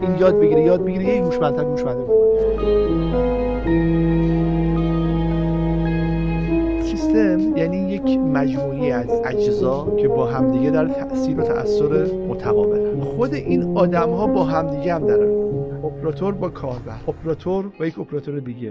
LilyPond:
\new Staff \with { instrumentName = "tuba" } { \time 4/4 \tempo 4 = 116 fis8 gis8 ais8 fis8 b2 | a4 gis8 e8 b4 e4~ | e1~ | e8 e'4 dis'4 cis'4 c'8~ |
c'8 cis'8 b8 ais8 gis8 fis8 gis8 ais8 | c'4 cis'8 c'8 ais8 gis8 fis4 | gis4 cis4 f4 ais8 c'8 | cis'4 gis4 cis2 | }